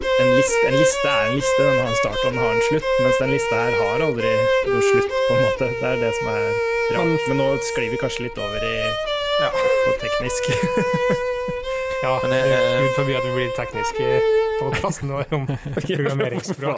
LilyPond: \new Staff \with { instrumentName = "violin" } { \time 4/4 \tempo 4 = 129 c''4 ais'8 c''8 cis''4 c''4 | cis''8 c''8 ais'4 c''4 ais'4~ | ais'4 c''4 g'4 c''4 | ais'1~ |
ais'2 dis''4. d''8~ | d''8 c''4 d''8 b'2~ | b'4 c''2.~ | c''4. ais'8 a'2 | }